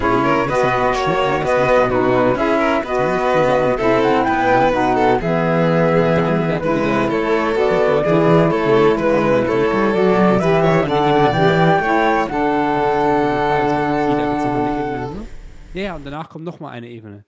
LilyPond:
<<
  \new Staff \with { instrumentName = "flute" } { \time 4/4 \tempo 4 = 127 cis''4 dis''4 cis''4 dis''4 | b'4 e''4 dis''2 | e''8 fis''8 g''4 fis''4 e''4~ | e''2 b'4 cis''4 |
d''2 cis''4 b'4 | cis''4 d''4 e''4 fis''4 | g''2 fis''2~ | fis''1 | }
  \new Staff \with { instrumentName = "violin" } { \time 4/4 gis'8 ais'8 b'4 cis''4 b'4 | fis'4 gis'8 ais'8 b'2 | a'4 b'4. a'8 gis'4~ | gis'2 b'4 a'4~ |
a'4 gis'4 a'4 b'4 | a'2 b'8 cis''8 d''4~ | d''4 cis''4 a'2~ | a'1 | }
  \new Staff \with { instrumentName = "saxophone" } { \time 4/4 e'4 fis'2. | dis'4 e'4 fis'2 | e'2 dis'4 b4~ | b2 e'2 |
fis'4 e'2.~ | e'4 fis'4 g'4 a'4 | g'4 e'4 d'2~ | d'1 | }
  \new Staff \with { instrumentName = "cello" } { \time 4/4 cis'4 b4 ais4 b4 | b,4 cis'4 b2 | c'4 b4 b,4 e4~ | e2 gis4 a4 |
b4 e4 a4 gis4 | a8 g8 fis4 e4 d4 | e4 a4 d2~ | d1 | }
>>